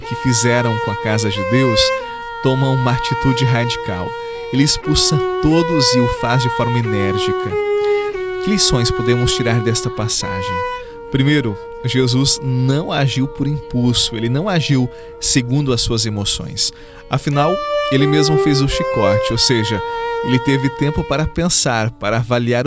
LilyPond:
\new Staff \with { instrumentName = "violin" } { \time 4/4 \tempo 4 = 90 ais'2 c''4 ais'4~ | ais'2.~ ais'16 fis'8.~ | fis'16 b'4 ais'4 fis'4 gis'8.~ | gis'16 fis'2. b'8.~ |
b'16 ais'2.~ ais'8.~ | ais'1~ | ais'2 d''4 g'4 | c''4 ais'2. | }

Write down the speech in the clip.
que fizeram com a casa de Deus, toma uma atitude radical. Ele expulsa todos e o faz de forma enérgica. Que lições podemos tirar desta passagem? Primeiro, Jesus não agiu por impulso, ele não agiu segundo as suas emoções. Afinal, ele mesmo fez o chicote, ou seja, ele teve tempo para pensar, para avaliar